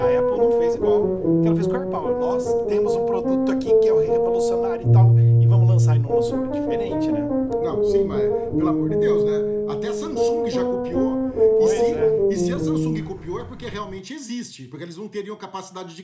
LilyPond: \new Staff \with { instrumentName = "tuba" } { \time 4/4 \tempo 4 = 148 b4 ais4 gis8 fis8 e4 | fis4 b4 ais8 gis8 ais4 | c'4 a4 ais2 | ais,2. ais8 c'8 |
d'8 ais8 dis'8 d'8 c'8 ais8 gis8 g8 | gis8 ais8 dis4 gis2~ | gis4 ais4 b4 c'4 | a4 ais8 a8 g8 f8 dis4 | }